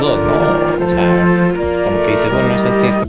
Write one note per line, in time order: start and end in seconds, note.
0.00 0.40 D3
0.00 2.27 F4
0.00 0.79 A#4
0.00 0.76 D5
0.45 0.79 D#3
0.79 1.55 F3
0.79 1.53 A4
0.79 1.55 C5
1.53 1.91 A#3
1.53 3.03 A#4
1.53 2.31 D5
1.91 2.29 A3
2.27 3.03 G3
2.27 3.03 G4
2.27 3.03 D#5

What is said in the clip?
dos, ¿no? O sea, como que dices, bueno, esa es cierta